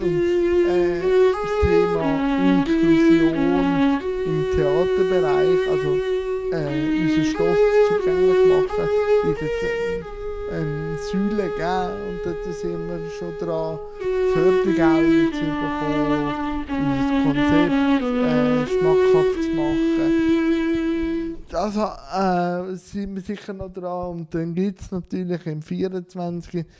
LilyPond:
\new Staff \with { instrumentName = "viola" } { \time 4/4 \tempo 4 = 90 f'4. fis'8 gis'4 cis'4 | e'4 cis'4 fis'2~ | fis'2 dis'4 gis'4 | fis'4 gis'4 ais'4 gis'4~ |
gis'1~ | gis'4 fis'4 e'4 d'4~ | d'4 cis'4 d'8 cis'8 b4 | fis'4 e'2. | }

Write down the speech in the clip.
Und äh, das Thema Inklusion im Theaterbereich, also äh, unseren Stoff zugänglich machen, bietet ein, eine Säule geben und dort sind wir schon dran, Fördergelder zu bekommen, unser Konzept äh, schmackhaft zu machen. Das äh, sind wir sicher noch dran und dann gibt es natürlich im 24.